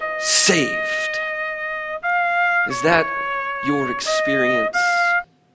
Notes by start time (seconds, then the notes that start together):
0.00 D#5
2.02 F5
2.69 C#5
4.04 D#5
4.73 F5